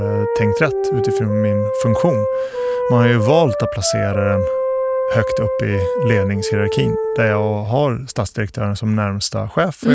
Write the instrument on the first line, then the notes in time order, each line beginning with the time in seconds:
horn
0.00 A#4
0.62 G4
1.26 C5
2.52 B4
3.16 C5
3.45 D5
3.80 E5
4.11 C5
5.69 B4
6.32 A4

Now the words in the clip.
eh, tänkt rätt utifrån min funktion. Man har ju valt att placera den högt upp i ledningshierarkin där jag har stadsdirektören som närmsta chef och mm.